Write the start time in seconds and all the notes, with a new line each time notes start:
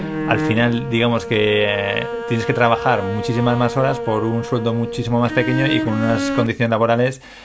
0.00 D#3
0.56 A#3
5.27 D#4
5.89 C#4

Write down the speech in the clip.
al final digamos que tienes que trabajar muchísimas más horas por un sueldo muchísimo más pequeño y con unas condiciones laborales